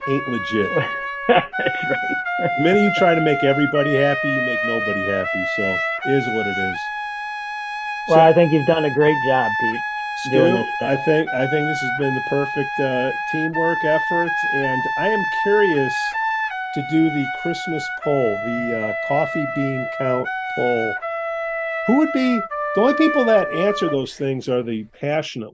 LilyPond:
\new Staff \with { instrumentName = "trumpet" } { \time 4/4 \tempo 4 = 80 cis''2 fis''4 f''4~ | f''4 dis''2 e''4 | fis''4 gis''2. | a''4 gis''2 fis''4 |
gis''2 a''4 gis''8 a''8~ | a''4 gis''8 a''8 fis''2 | e''2. fis''4 | e''2 d''2 | }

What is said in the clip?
Ain't legit. that's right. The minute you try to make everybody happy, you make nobody happy. So is what it is. Well, I think you've done a great job, Pete. doing Stu, this thing. I think I think this has been the perfect uh, teamwork effort, and I am curious to do the Christmas poll, the uh, coffee bean count poll. Who would be the only people that answer those things are the passionate